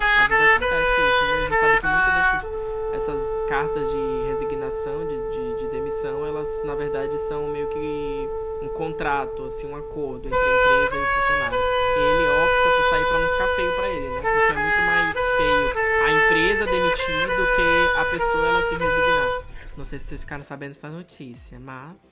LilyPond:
\new Staff \with { instrumentName = "oboe" } { \time 4/4 \tempo 4 = 99 gis'8 a'8 b'4. a'8 fis'4 | a'1~ | a'1~ | a'1~ |
a'4 b'4 cis''4 b'4~ | b'2.~ b'8 a'8 | gis'4 b'4 a'4. b'8 | c''8 b'4. ais'4 b'4 | }